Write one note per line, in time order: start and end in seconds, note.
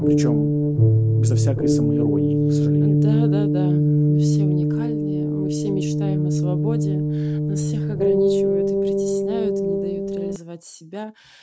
0.00 0.76 D3
0.76 1.56 A2
1.59 7.98 D3
7.98 10.36 G3